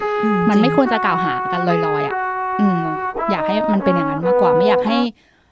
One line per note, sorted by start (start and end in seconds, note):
0.00 0.85 G#4
0.85 1.68 F#4
1.68 2.10 G#4
2.10 3.15 F#4
3.17 3.37 E4
3.37 3.79 D#4
3.80 4.21 C#4
4.21 4.85 B3
4.87 5.06 C#4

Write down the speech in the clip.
อืมันไม่จงควรจะกล่าวหากันลอยๆอะอืมอยากให้มันเป็นอย่างนั้นมากกว่า ไม่อยากให้